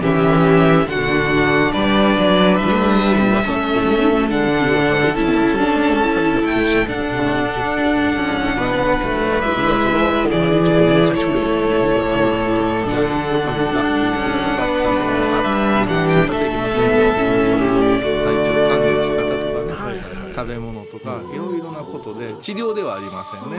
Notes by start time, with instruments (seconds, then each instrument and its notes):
0.00 cello E3, viola C#4, violin G4 E5
0.86 cello D3, viola D4, violin F#4 F#5
1.72 cello G3, violin B4 D5
2.18 cello F#3
2.56 cello G3, violin E5
3.45 cello A3, viola C#4, violin A4
4.29 cello D3, viola D4, violin F#5
5.14 cello C#4, viola E4, violin A5
5.57 viola D4
6.03 viola E4
6.43 cello A3, violin G5
6.87 cello D4, viola D4, violin F#5
8.15 cello C#4
8.56 cello B3, violin B4
9.02 cello A3
9.40 cello G#3, viola E4, violin E5
10.28 cello E3, violin G#4 D5
11.14 cello A3, violin A4 C#5
12.02 cello A2
12.85 cello D3, viola D4, violin F#5
13.71 cello D4
14.15 cello C#4
14.58 cello B3, violin B4
15.01 cello A3
15.43 cello G3, violin E5
15.87 cello E3, violin G4 F#5
16.07 violin G5
16.28 cello A3, violin A4 E5
16.73 viola B3
17.15 cello A2, viola C#4
17.58 violin G4
17.80 violin D5
17.99 cello D3, viola A3, violin F#4